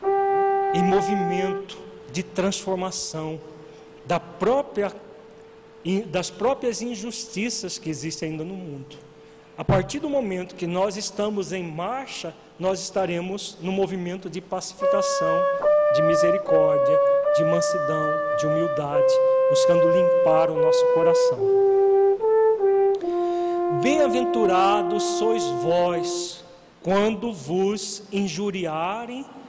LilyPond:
\new Staff \with { instrumentName = "horn" } { \time 4/4 \tempo 4 = 73 g'2 a'2~ | a'1~ | a'1~ | a'1~ |
a'2 cis''4 d''4 | cis''4 d''2 c''4~ | c''4 b'4 g'4 a'8 g'8 | f'1 | }